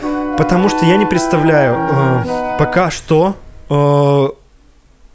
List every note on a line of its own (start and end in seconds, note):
0.00 0.56 D4
0.00 1.12 F#4
0.00 1.70 B4
0.00 0.29 F#5
0.30 0.58 F5
0.58 1.13 D#4
0.58 1.13 A5
1.12 1.41 E4
1.12 1.69 E4
1.12 2.24 G5
1.43 1.70 D#4
1.70 2.22 E3
1.70 2.26 C#4
1.70 2.26 A#4
2.22 2.78 B3
2.22 2.82 D#4
2.22 2.82 B4
2.22 2.80 F#5